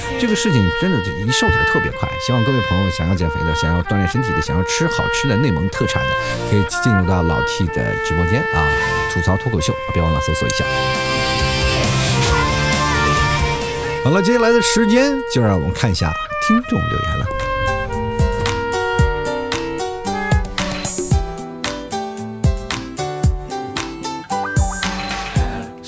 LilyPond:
\new Staff \with { instrumentName = "oboe" } { \time 4/4 \tempo 4 = 94 ais'2 a'4 c''4~ | c''4 ais'4 g'8 a'8 ais'4~ | ais'4 c''4 ais'8 f'8 ais'4 | a'2. c''4~ |
c''2. ais'8 c''8 | d''4 ais'2.~ | ais'4 dis''8 d''8 dis''4 c''4 | ais'2.~ ais'8 gis'8 | }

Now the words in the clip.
这个事情真的一瘦起来特别快。希望各位朋友想要减肥的、想要锻炼身体的、想要吃好吃的内蒙特产的，可以进入到老 T 的直播间啊，吐槽脱口秀，别忘了搜索一下。好了，接下来的时间就让我们看一下听众留言了。